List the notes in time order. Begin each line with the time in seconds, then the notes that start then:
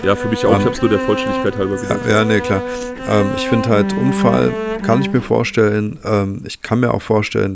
0.00 B3
0.77 C4
1.47 B3
2.98 C4
3.70 G3
4.42 A3
4.80 G3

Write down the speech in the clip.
Ja, für mich auch, ähm, ich habe es nur der Vollständigkeit halber gesagt. Ja, nee, klar. Ähm, ich finde halt Unfall, kann ich mir vorstellen, ähm, ich kann mir auch vorstellen,